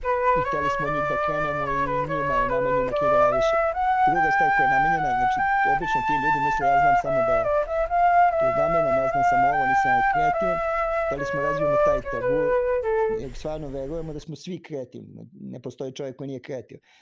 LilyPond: \new Staff \with { instrumentName = "flute" } { \time 4/4 \tempo 4 = 145 b'4 cis''4 d''2 | cis''8 b'8 cis''4 b'4 d''4 | e''4 fis''4 g''2 | fis''4 g''4 a''2 |
f''4 e''4 d''8 e''8 f''4 | e''2 f''4 g''4~ | g''8 f''8 e''2 cis''4 | d''4 cis''8 b'4. a'4 | }